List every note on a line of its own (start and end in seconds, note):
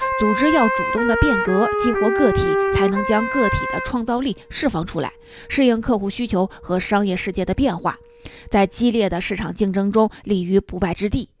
0.00 0.97 C5
0.97 1.46 A#4
1.46 1.94 G#4
1.94 2.92 G4
2.95 3.92 C5
3.92 8.83 A#4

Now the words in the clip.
组织要主动的变革，激活个体，才能将个体的创造力释放出来，适应客户需求和商业世界的变化，在激烈的市场竞争中立于不败之地。